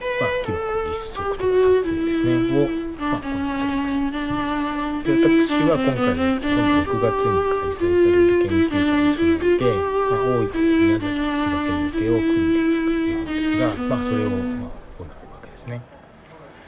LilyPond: \new Staff \with { instrumentName = "viola" } { \time 4/4 \tempo 4 = 131 b'4 a'4. g'8 fis'4 | e'2~ e'8 d'8 cis'4~ | cis'4 d'2 e'4 | d'8 c'8 b8 c'8 d'4 g'4~ |
g'4 f'4. e'8 d'4 | e'8 f'8 g'2 e'4 | d'2 e'2~ | e'4 dis'4 b2 | }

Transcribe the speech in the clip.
まあ、記録実測とか撮影ですねを、まあ、行ったりします。で私は今回 今度6月に開催される研究会に備えて、まあ、大分や宮崎に出かける予定を組んで いるのですが、まあ、それをまあ行うわけですね。